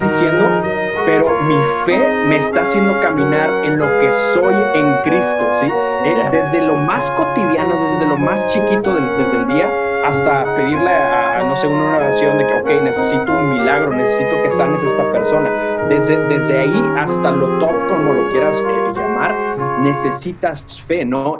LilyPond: <<
  \new Staff \with { instrumentName = "trumpet" } { \time 4/4 \tempo 4 = 95 ais'4 dis''4 cis''4 dis''4 | f''4 fis''4 f''4 fis''4 | gis''4 ais''4 gis''2 | ais''4 gis''4 fis''4 f''4~ |
f''8 fis''8 gis''4 ais''4 gis''4 | fis''4 f''4 dis''4 cis''4 | b'4 ais'2 gis'4 | cis''2 c''4 cis''4 | }
  \new Staff \with { instrumentName = "horn" } { \time 4/4 fis'8 gis'8 ais'2 gis'4~ | gis'4 ais'4 b'4 cis''4 | d''4 cis''2.~ | cis''4 c''4 ais'4 gis'4~ |
gis'4 cis''2 c''4 | ais'4 gis'8 ais'8 b'4. ais'8~ | ais'8 gis'4. g'4 gis'8 g'8 | f'4 ais'4 gis'2 | }
  \new Staff \with { instrumentName = "trombone" } { \time 4/4 dis'4. fis'8 f'4 dis'4 | cis'2 gis'4 fis'4~ | fis'8 f'8 fis'2 f'4 | fis'4 dis'4 cis'2~ |
cis'8 dis'8 f'4 fis'8 f'8 dis'4 | cis'8 dis'8 f'8 g'8 gis'4. dis'8~ | dis'2~ dis'8 cis'8 c'4 | cis'4 dis'8 f'8 fis'4 f'4 | }
  \new Staff \with { instrumentName = "tuba" } { \time 4/4 dis8 f8 fis8 gis8 ais4 c'4 | cis'4 fis4 gis4 ais4 | b4 ais8 b8 cis'4 cis4 | fis8 f8 fis8 gis8 ais8 c'8 cis'4 |
cis4 cis'4 fis4 gis4 | ais8 c'8 cis'4 gis4 f8 g8 | gis4 dis2 f4 | ais8 gis8 g4 gis4 cis4 | }
>>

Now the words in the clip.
diciendo, pero mi fe me está haciendo caminar en lo que soy en Cristo, ¿sí? Eh, desde lo más cotidiano, desde lo más chiquito desde el día, hasta pedirle a, no sé, una oración de que, ok, necesito un milagro, necesito que sanes esta persona. Desde, desde ahí hasta lo top, como lo quieras eh, llamar, necesitas fe, ¿no?